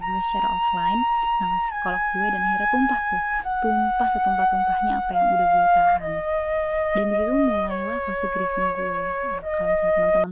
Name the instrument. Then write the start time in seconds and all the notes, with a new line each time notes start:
flute
0.00 A#5
1.70 G#5
3.42 F#5
5.13 F5
6.00 D#5
7.69 C#5
9.42 D#5